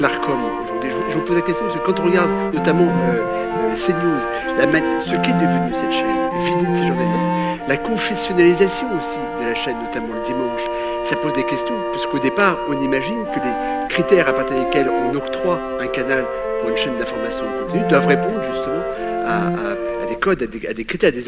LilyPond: <<
  \new Staff \with { instrumentName = "flute" } { \time 4/4 \tempo 4 = 95 ais'4 c''4 d''4 e''4 | f''2 g''2 | f''4 g''4 a''8 g''8 a''4 | f''1 |
ais''1~ | ais''4 g''4 e''4 f''4 | e''1 | f''4 e''4 f''4 d''4 | }
  \new Staff \with { instrumentName = "saxophone" } { \time 4/4 f'2 ais'2 | a'8 ais'8 c''8 a'8 d''4 c''8 ais'8 | a'4 c''4. ais'8 c''4 | ais'1 |
d''1~ | d''2 c''4. ais'8 | c''1~ | c''2.~ c''8 ais'8 | }
  \new Staff \with { instrumentName = "viola" } { \time 4/4 d'4 f'2 g'4 | c'4 f'2 e'4 | c'4 e'4 f'4 dis'4 | d'1 |
f'1~ | f'4 d'4 g'4 f'4 | g'2 a'4 ais'8 g'8 | a'4 g'4 f'2 | }
  \new Staff \with { instrumentName = "cello" } { \time 4/4 ais4 a4 ais4 g4 | f4 a4 ais4 c'4 | f4 c'4 f2 | ais1~ |
ais1~ | ais4 b4 c'4 cis'4 | c'4 ais4 a4 c'4 | f4 c'8 ais8 a8 f8 ais4 | }
>>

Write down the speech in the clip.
l'ARCOM aujourd'hui? Je, vous pose la question, parce que quand on regarde notamment euh, euh CNews, la, ce qu'est devenu cette chaîne, vidée de ses journalistes, mm. la confessionnalisation aussi de la chaîne, notamment le dimanche, ça pose des questions, puisqu'au départ, on imagine que les critères à partir desquels on octroie un canal pour une chaîne d'information continue doivent répondre justement à, des codes, à des, critères, à des